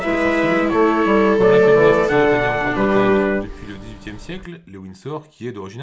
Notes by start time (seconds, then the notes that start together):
0.00 G#3 E4 B4 E5
0.69 A3 A4 C#5
1.05 G3
1.37 F#3 A3 D5
1.74 E3
2.08 D3 D4 F#5
2.75 G3 G4 B4